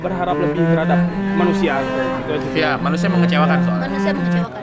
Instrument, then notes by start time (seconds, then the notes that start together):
cello
0.03 C3
0.28 D3
0.56 E3
0.81 F3
1.13 G3
1.67 C4
2.21 C3
2.79 F3
3.87 G3
4.17 F3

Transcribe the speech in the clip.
berharap lebih terhadap manusia gitu, gitu aja. sih. ya manusia mengecewakan soalnya Manusia mengecewakan.